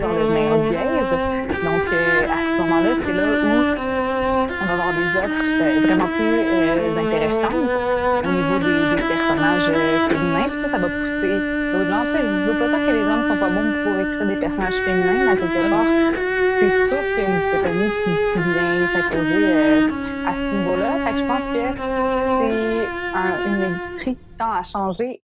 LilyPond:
\new Staff \with { instrumentName = "cello" } { \time 4/4 \tempo 4 = 80 a4 c'4 g'8 f'8 e'4 | d'4 c'4 f'4 dis'4 | e'4 a4 b4 cis'8 d'8 | e'8 d'8 e'8 cis'8 d'2~ |
d'2.~ d'8 fis'8~ | fis'8 e'4 fis'4 g'4 gis'8~ | gis'8 f'4 dis'4 cis'4.~ | cis'4 c'4 f'2 | }